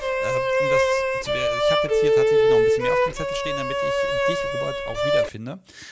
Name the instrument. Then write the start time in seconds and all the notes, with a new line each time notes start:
violin
0.00 C5
1.26 D5
1.88 A4
2.79 B4
3.15 C#5
4.94 D5